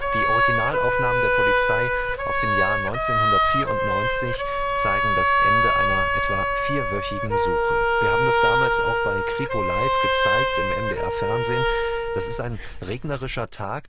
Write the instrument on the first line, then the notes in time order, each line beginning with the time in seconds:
oboe
0.00 C#5
0.72 B4
2.17 C#5
2.93 D#5
3.66 C5
4.37 C#5
7.30 A#4
9.49 C5
10.96 A#4